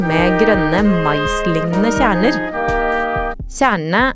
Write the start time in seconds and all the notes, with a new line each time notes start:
0.00 D#3 D#4 G4 D#5
0.83 G#3 G#4 C5
1.70 G3 D#4 A#4
2.09 F3 G#4
2.51 D#3 A#3 G4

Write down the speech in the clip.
med grønne maislignende kjerner. Kjernene